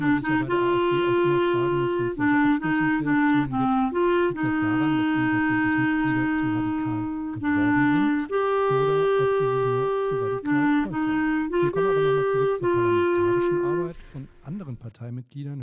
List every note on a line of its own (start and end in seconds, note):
0.00 0.20 D4
0.21 0.43 D#4
0.47 2.16 F4
2.16 2.59 D4
2.59 3.02 D#4
3.02 3.46 D4
3.49 3.91 C4
3.91 4.33 F4
4.33 7.37 D#4
7.40 8.27 D4
8.29 10.42 G4
10.42 10.86 D4
10.89 11.49 D#4
11.49 11.71 F4
11.73 12.59 G4
12.59 13.90 F4